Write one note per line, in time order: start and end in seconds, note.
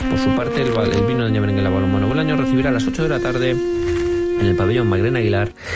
0.00 0.40 C4
0.40 1.24 A#3
1.26 2.95 C4
2.97 5.51 F4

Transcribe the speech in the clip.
Por su parte, el, vino de Ñabrenguela Balonmano Bolaño recibirá a las 8 de la tarde en el pabellón Magrena Aguilar